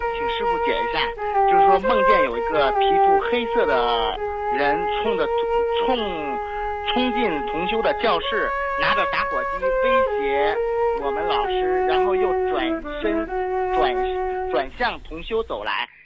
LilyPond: \new Staff \with { instrumentName = "flute" } { \time 4/4 \tempo 4 = 131 ais'2~ ais'8 gis'8 g'4 | c''4 ais'8 gis'8 g'4 ais'4~ | ais'4 gis'2 ais'4~ | ais'4 gis'2.~ |
gis'2 cis''2~ | cis''4 c''4 gis'4 ais'4 | gis'4 fis'2~ fis'8 e'8 | d'8 e'8 fis'2. | }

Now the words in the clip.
请师傅解一下。就是说梦见有一个皮肤黑色的人冲着冲冲进同修的教室，拿着打火机威胁我们老师，然后又转身转转向同修走来，